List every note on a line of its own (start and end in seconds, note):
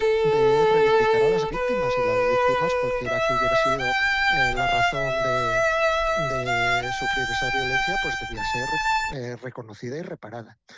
0.00 1.51 A4
1.52 3.04 B4
3.05 3.78 E5
3.78 4.54 G5
4.56 4.93 F5
4.93 6.45 E5
6.45 6.82 F5
6.82 8.34 G5
8.36 9.12 A5